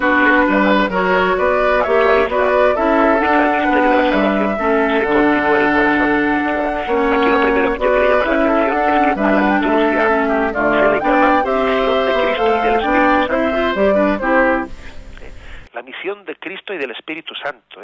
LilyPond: <<
  \new Staff \with { instrumentName = "flute" } { \time 4/4 \tempo 4 = 131 b'2 cis''4 d''4 | e''4 d''4 e''4 fis''4~ | fis''4 e''2 fis''4~ | fis''1~ |
fis''4 d''4 e''4 fis''4 | e''8 fis''16 g''16 e''2 d''4 | g''4 e''2 f''4 | g''4 e''4 d''4 c''4 | }
  \new Staff \with { instrumentName = "oboe" } { \time 4/4 fis'4 b'4 ais'4 b'4 | cis''4 b'4 a'2 | b'2 a'2~ | a'2. cis''4~ |
cis''4 b'4. a'4. | b'4 a'4. g'8 f'4 | d''4 c''2. | d''4 c''4. b'8 g'4 | }
  \new Staff \with { instrumentName = "clarinet" } { \time 4/4 d'2 fis'2 | g'4 fis'4 e'4 d'4~ | d'2 cis'4 d'4~ | d'2. cis'4~ |
cis'4 fis'4 e'4 d'8 cis'8 | d'2 cis'4 a4 | d'4 g'2 a'4 | d'4 e'8 f'8 g'8 d'8 e'4 | }
  \new Staff \with { instrumentName = "bassoon" } { \time 4/4 b4 g4 fis4 b4 | ais4 b4 cis'4 d'4 | b4 g4 a4 d4~ | d2 d'4 ais4~ |
ais4 b4 cis'4 d'4 | g4 a2 d4 | b4 c'4. b8 a4 | b4 c'4 g4 c'4 | }
>>